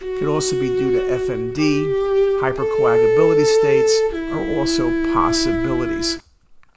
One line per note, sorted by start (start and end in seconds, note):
0.01 1.56 F#4
1.57 2.57 G4
2.57 4.12 A4
4.12 6.19 E4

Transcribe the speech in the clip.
Could also be due to FMD. Hypercoagulability states are also possibilities.